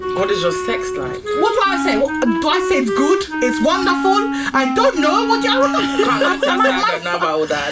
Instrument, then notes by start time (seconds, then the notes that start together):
clarinet
0.00 F#4
1.22 G#4
1.64 C#4
2.04 D#4
2.24 E4
2.48 F#4
2.84 G4
3.27 D#4
3.69 C#4
4.49 C4
4.92 C#4
6.42 C4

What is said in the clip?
What is your sex like? What do I say? What, do I say it's good? It's wonderful? I don't know. What do I? What the, Can't lie to you, I I don't know about all that.